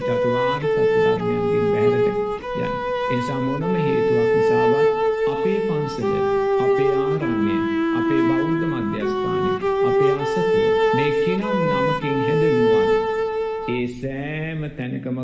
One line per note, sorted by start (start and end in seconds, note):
0.00 0.60 B4
0.61 1.19 A4
1.19 2.39 G#4
2.42 3.60 B4
3.60 6.00 A4
6.00 7.19 G4
7.19 8.99 E4
8.99 9.59 F#4
9.61 10.18 G4
10.18 11.38 A4
11.41 12.01 B4
12.01 13.81 A4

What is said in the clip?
චතුරාර්ය සත්‍ය ධර්මයන්ගෙන් බැහැරට යන. ඒ නිසා මොනම හේතුවක් නිසාවත් අපේ පන්සල, අපේ ආරණ්‍ය, අපේ බෞද්ධ මධ්‍යස්ථානය, අපේ අසපුව මේ කිනම් නමකින් හැඳින්නුවත් ඒ සෑම තැනකම